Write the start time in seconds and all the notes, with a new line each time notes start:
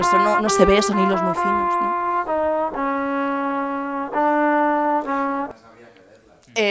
0.00 F4
0.46 G4
0.92 F4
1.13 E4
1.35 F4
2.26 D#4
2.74 C#4
4.13 D4
5.04 C#4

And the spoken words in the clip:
eso no, no se ve, son hilos muy finos, ¿no? Eh,